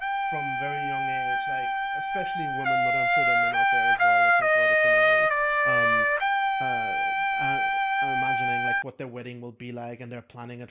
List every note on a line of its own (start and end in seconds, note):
0.00 2.64 G5
2.64 3.53 F5
3.53 3.97 G5
3.99 4.41 F5
4.41 5.29 D#5
5.30 6.18 D5
6.20 8.82 G5